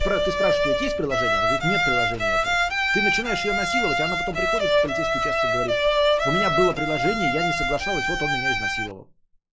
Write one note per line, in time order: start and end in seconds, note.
0.00 1.06 D5
1.11 1.60 E5
1.60 2.14 F5
2.19 2.44 E5
2.44 2.70 F5
2.70 3.24 G5
3.24 4.32 F5
4.35 4.59 E5
4.59 4.86 D5
4.87 5.68 E5
5.68 6.19 D5
6.19 6.73 E5
6.76 7.79 F5
7.79 8.87 G5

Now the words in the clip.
ты спрашиваешь ее, есть приложение? Она говорит, нет приложения этого. Ты начинаешь ее насиловать, а она потом приходит в полицейский участок и говорит, у меня было приложение, я не соглашалась, вот он меня изнасиловал.